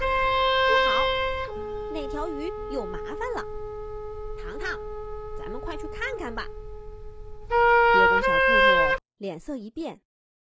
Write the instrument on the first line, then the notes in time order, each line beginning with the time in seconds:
oboe
0.00 C5
1.48 G#4
7.50 A#4
8.21 C5